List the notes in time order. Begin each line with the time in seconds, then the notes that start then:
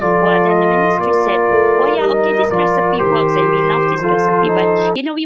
0.00 F3 F4 A4 D5
0.49 D#5
0.98 A#3 A#4 D5
1.50 A3
1.98 G3 D#4 D#5
2.49 F3 F4 D5
2.98 D#3 G4 C5
3.99 F3 F4 A4
4.47 D#4